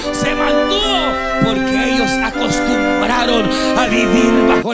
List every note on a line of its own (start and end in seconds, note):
0.00 0.77 B3
0.00 0.80 D4
0.00 3.87 G4
0.00 0.80 D5
0.81 2.34 C4
0.81 2.31 C4
0.81 1.54 E5
1.54 2.31 G5
2.31 3.08 B3
2.31 3.10 D4
2.31 3.10 F5
3.10 3.87 C4
3.10 3.87 D#4
3.10 4.62 D#5
3.87 4.62 A3
3.87 4.62 C4
3.87 4.62 F4